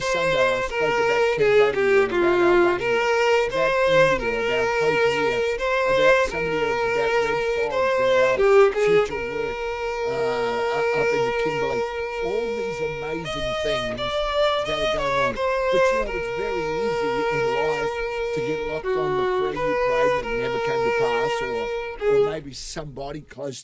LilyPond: \new Staff \with { instrumentName = "violin" } { \time 4/4 \tempo 4 = 86 c''4 ais'4 gis'8 g'8 f'4 | ais'4 c''4 ais'2 | c''4 ais'2 c''4 | g'8 gis'8 ais'2.~ |
ais'2. dis''4 | d''4 dis''8 cis''8 c''4 ais'4~ | ais'2. fis'4 | b'4 ais'2~ ais'8 gis'8 | }